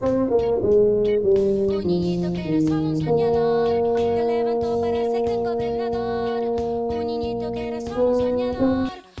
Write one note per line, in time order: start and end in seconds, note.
0.01 0.30 C4
0.30 0.60 A#3
0.62 1.22 G#3
1.22 1.83 G3
1.83 2.44 F3
2.44 3.05 D#3
3.06 7.95 A#3
7.95 8.56 B3
8.58 8.89 C4